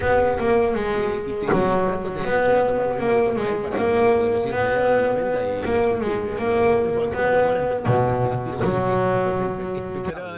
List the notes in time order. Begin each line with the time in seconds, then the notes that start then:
0.00 B3
0.39 A#3
0.74 G#3
1.52 F#3
2.25 B3
2.99 A#3
3.36 G#3
3.77 A#3
4.51 B3
5.65 A#3
6.00 G#3
6.38 A#3
7.13 B3
7.86 B2
8.64 F#3